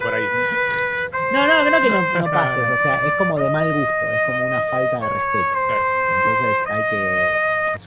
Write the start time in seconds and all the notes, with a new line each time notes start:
0.00 B4
1.13 C5
2.24 D5
3.36 D#5
5.01 C#5
5.55 C5
6.65 D#5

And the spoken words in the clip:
por ahí. No, no, no que no, no pases, o sea, es como de mal gusto, es como una falta de respeto. Claro. Entonces hay que, es